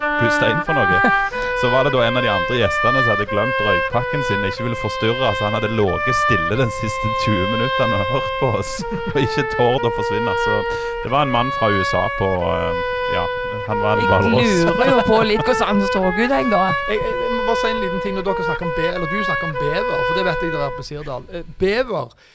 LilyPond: \new Staff \with { instrumentName = "oboe" } { \time 4/4 \tempo 4 = 92 d'4 g'4 b'4 c''4 | d''4 c''4 b'4 c''4~ | c''4 d''4 c''2~ | c''4. ais'8 a'4 ais'4~ |
ais'4 cis''2 b'4~ | b'4 ais'4 b'4. a'8 | b'8 gis'8 cis''4 b'2 | ais'8 b'8 cis''4 b'2 | }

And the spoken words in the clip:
pusta inn for noe? Så var det da en av de andre gjestene som hadde glemt røykpakken sin og ikke ville forstyrre. Så han hadde ligget stille den siste 20 minuttene og hørt på oss, og ikke tord å forsvinne. Så det var en mann fra USA på eh, Ja, han var en Jeg lurer jo på litt hvordan han så ut, jeg, da. Jeg, jeg, må bare si en liten ting når dere snakker om be, eller du snakker om bever, for det vet jeg dere er på Sirdal. Eh, Bever,